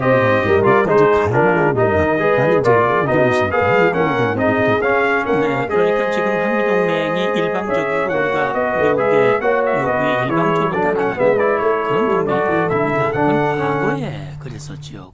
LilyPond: <<
  \new Staff \with { instrumentName = "trumpet" } { \time 4/4 \tempo 4 = 137 dis''4. d''8 c''4 ais'4 | dis''2 d''4 dis''4 | f''4 fis''4 dis''4 f''4 | fis''8 f''8 dis''2.~ |
dis''4. e''4 fis''4 dis''8~ | dis''8 e''4 fis''8 e''8 dis''4 cis''8~ | cis''8 d''8 fis''8 e''8 d''8 cis''4. | d''4 e''4 fis''2 | }
  \new Staff \with { instrumentName = "horn" } { \time 4/4 c''4 ais'4 gis'4 f'4 | ais'4 b'4 ais'8 gis'8 fis'4 | b'4 ais'4 gis'2 | ais'4 c''2.~ |
c''4. cis''2 b'8~ | b'4. cis''4 b'4 gis'8~ | gis'8 a'4 b'4 a'4.~ | a'1 | }
  \new Staff \with { instrumentName = "trombone" } { \time 4/4 g'4. f'8 dis'4 d'4 | dis'4 gis'4 f'4 dis'4 | gis'4 cis'4 dis'4 cis'4~ | cis'4 gis'2.~ |
gis'2~ gis'8 fis'4.~ | fis'8 gis'4 fis'2 e'8~ | e'8 d'8 cis'8 b8 e'2 | fis'4 e'4 d'4 cis'4 | }
  \new Staff \with { instrumentName = "tuba" } { \time 4/4 c'4 g4 gis4 ais8 gis8 | g8 dis8 gis4 ais4 b4 | ais16 gis8. ais4 c'4 cis'4 | ais4 gis2.~ |
gis4. cis'4 ais4 b8 | a8 gis4 ais4 b4 e8~ | e8 fis4 gis4 a4 g8 | fis8 e8 d8 cis8 d2 | }
>>